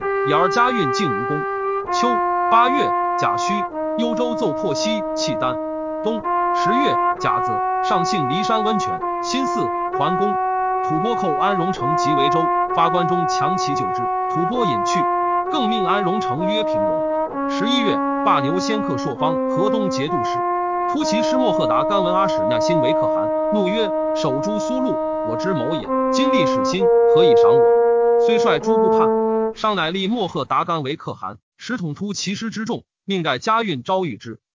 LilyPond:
\new Staff \with { instrumentName = "trombone" } { \time 4/4 \tempo 4 = 65 g'2 f'2 | dis'2~ dis'8. f'4 fis'16~ | fis'4.~ fis'16 f'4 fis'4~ fis'16~ | fis'8. f'4 fis'2 f'16~ |
f'8. fis'4 dis'4 cis'4~ cis'16~ | cis'8. c'4 f'4 dis'4~ dis'16~ | dis'1 | c'4 ais2 a4 | }